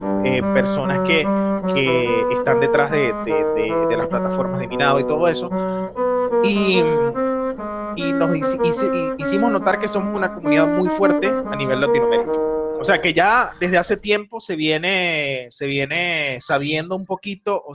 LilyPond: \new Staff \with { instrumentName = "bassoon" } { \time 4/4 \tempo 4 = 147 g,4 g4 fis4 g4 | fis8 e8 b4 ais4 gis4 | dis4 e4 fis4. b,8~ | b,4. fis4 b4 ais8 |
gis8 ais4 c'4 gis4 cis'8~ | cis'8 c'8 ais8 c'4 cis'4 gis8~ | gis4. d'4 dis'8 d'8 c'8 | gis4 ais4 dis2 | }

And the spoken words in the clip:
eh, personas que, que, están detrás de, de, de, las plataformas de minado y todo eso. Y, y nos hicimos notar que somos una comunidad muy fuerte a nivel Latinoamérica. O sea que ya desde hace tiempo se viene, se viene sabiendo un poquito o